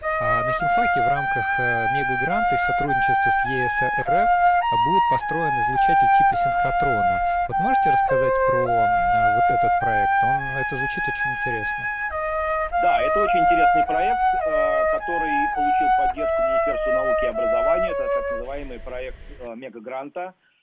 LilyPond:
\new Staff \with { instrumentName = "flute" } { \time 4/4 \tempo 4 = 104 dis''4 f''4 g''2 | f''4 g''4 gis''4 f''4 | ais''4 gis''4 g''4 f''4~ | f''4 g''4 c''4 f''4~ |
f''4 g''4 gis''2~ | gis''4 dis''4 f''8 dis''8 f''4 | fis''4 dis''4 gis''4 fis''4 | e''4 dis''4 e''4 cis''4 | }